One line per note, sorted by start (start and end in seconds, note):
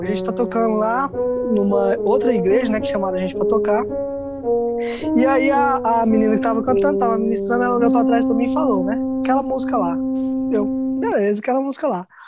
0.01 1.12 F#3
1.13 1.68 B3
1.68 1.96 A#3
1.96 2.21 G#3
2.21 2.48 A#3
2.49 2.77 C4
2.79 3.33 C#4
3.33 3.88 G#3
3.88 4.43 C#4
4.43 4.98 A#3
5.02 5.53 D#4
5.53 6.08 B3
6.09 6.65 C4
6.67 7.78 G3
7.78 11.11 C4